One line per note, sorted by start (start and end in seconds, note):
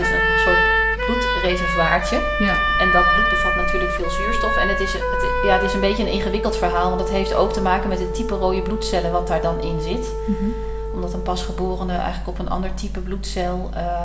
0.01 0.98 A4
0.98 1.48 B4
1.49 1.99 C#5
2.00 4.00 D5
4.02 4.99 C#5
4.99 5.99 B4
5.99 11.98 A4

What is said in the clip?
is een soort bloedreservoirtje. Ja, En dat bloed bevat natuurlijk veel zuurstof. En het is, het, ja, het is een beetje een ingewikkeld verhaal, want dat heeft ook te maken met het type rode bloedcellen wat daar dan in zit. Mhm. Omdat een pasgeborene eigenlijk op een ander type bloedcel eh,